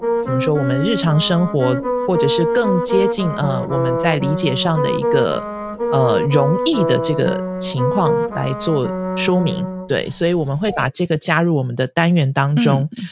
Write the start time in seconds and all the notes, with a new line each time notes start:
0.00 A#3
0.24 C4
0.53 C#4
1.05 G#3
1.57 C#4
1.81 B3
2.12 A#3
2.61 B3
2.88 A#3
3.17 G#3
3.40 F#3
3.67 E3
4.19 F#3
4.73 B3
5.00 A#3
5.28 G#3
5.77 A#3
6.28 B3
6.72 E3
7.23 F#3
7.75 B3
8.02 A#3
8.29 G#3
8.82 F#3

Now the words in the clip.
怎么说我们日常生活，或者是更接近呃我们在理解上的一个呃容易的这个情况来做说明。对，所以我们会把这个加入我们的单元当中。